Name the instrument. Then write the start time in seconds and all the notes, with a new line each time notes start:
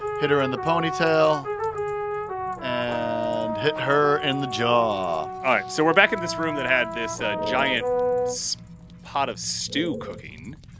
trombone
0.00 G#4
0.56 F#4
1.44 G#4
1.58 A4
1.74 G#4
2.28 F#4
2.58 E4
2.91 D#4
4.01 F#4
6.03 E4
7.20 D#4
7.78 B3